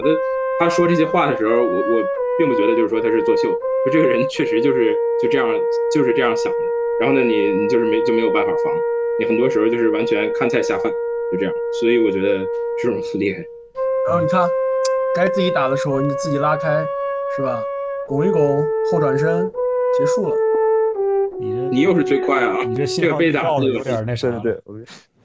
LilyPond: \new Staff \with { instrumentName = "horn" } { \time 4/4 \tempo 4 = 83 c''2 cis''4 b'4 | ais'4 c''4 ais'2~ | ais'1~ | ais'1~ |
ais'2. c''4~ | c''2 cis''2~ | cis''4 a'2 b'4 | a'4 g'8 fis'2~ fis'8 | }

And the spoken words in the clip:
他他说这些话的时候，我我并不觉得就是说他是作秀，就这个人确实就是就这样就是这样想的。然后呢，你你就是没就没有办法防，你很多时候就是完全看菜下饭，就这样。所以我觉得这种很厉害。然后你看，该自己打的时候你自己拉开，是吧？拱一拱，后转身，结束了。你这你又是最快啊！你这信这个被打的有点那啥对了，对对，